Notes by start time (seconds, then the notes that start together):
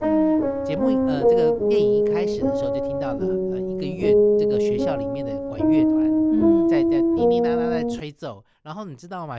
0.01 D#4
0.40 C#4
0.79 C4
1.20 A#3
1.59 G#3
2.41 C#4
3.19 F#3
4.01 G#3
4.78 C#4
5.59 D#4
6.40 E4
7.17 A#3